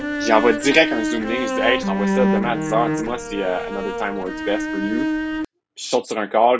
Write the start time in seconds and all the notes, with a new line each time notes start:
0.00 D4
0.61 D#4
1.23 C4
1.82 G3
2.44 D#3
3.06 A#3
4.26 D#4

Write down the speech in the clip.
J'y envoie direct un Zoom link. Je dis, hey, je t'envoie ça demain à 10 heures. Dis-moi si euh, another time works best for you. Puis je saute sur un call.